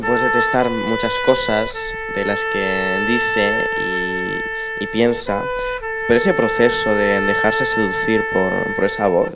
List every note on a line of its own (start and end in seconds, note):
0.02 0.58 A4
0.58 1.73 B4
1.73 5.23 A4
5.25 5.81 B4
5.81 9.30 A4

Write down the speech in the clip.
puedes detestar muchas cosas de las que dice y, piensa, pero ese proceso de dejarse seducir por, por esa voz